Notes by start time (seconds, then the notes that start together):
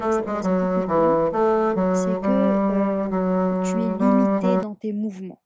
0.00 A3
0.26 G#3
0.42 F#3
0.87 E3
1.32 A3
1.75 F#3
2.21 G3
3.10 F#3
3.98 G3
4.41 F#3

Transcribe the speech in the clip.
et que ça fasse beaucoup de bien, c'est que euh, tu es limité dans tes mouvements.